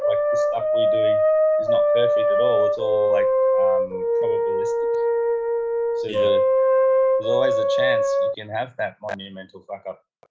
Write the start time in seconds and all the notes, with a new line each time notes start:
0.00 D5
0.58 D#5
1.66 D5
2.78 C5
3.90 A#4
6.13 C5
7.22 C#5